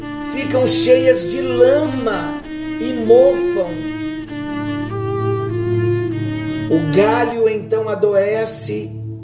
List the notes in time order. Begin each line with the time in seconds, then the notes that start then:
0.00 D4
0.61 E4
1.21 F4
1.83 C4
2.10 D4
2.44 D#4
3.05 F4
3.64 D#4
4.29 D4
4.90 G4
5.49 F4
6.11 D#4
6.71 D4